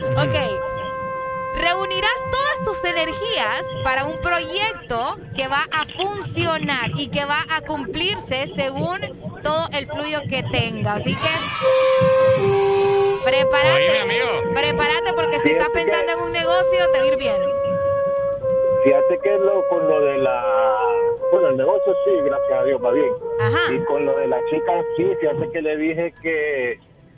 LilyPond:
\new Staff \with { instrumentName = "horn" } { \time 4/4 \tempo 4 = 75 c''1~ | c''2 ais'2~ | ais'1~ | ais'2~ ais'8 c''4 g'8~ |
g'8 c''4 ais'2~ ais'8~ | ais'8 c''4 cis''4. c''4 | cis''4. c''8 ais'8 c''8 cis''4~ | cis''8 b'8 ais'2. | }